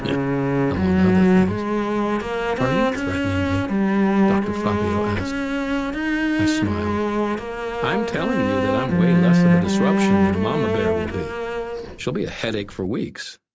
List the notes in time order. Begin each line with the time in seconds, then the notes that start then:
0.00 C#3
0.76 F#3
1.47 G#3
2.21 A#3
2.57 C4
2.95 C#4
3.69 G3
4.42 G#3
5.19 C#4
5.93 D#4
6.66 G#3
7.38 A#3
8.16 C4
8.89 F3
9.63 G3
10.34 A3
11.09 A#3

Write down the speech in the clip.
Among other things. Are you threatening me? Dr. Fabio asked. I smiled. I'm telling you that I'm way less of a disruption than Mama Bear will be. She'll be a headache for weeks.